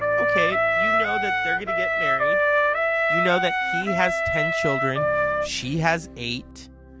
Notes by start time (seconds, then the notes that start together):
0.00 D5
0.51 E5
1.05 F#5
1.66 E5
2.19 D5
2.74 E5
3.29 F#5
3.86 E5
4.94 D5